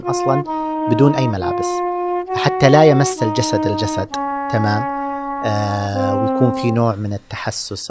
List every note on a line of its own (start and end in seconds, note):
0.00 0.43 F4
0.43 1.34 D#4
1.36 2.24 F4
2.24 3.14 F#4
3.14 4.05 D#4
4.06 5.88 C#4
5.90 6.81 C4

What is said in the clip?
أصلا بدون أي ملابس. فحتى لا يمس الجسد الجسد تمام؟ آه، ويكون في نوع من التحسس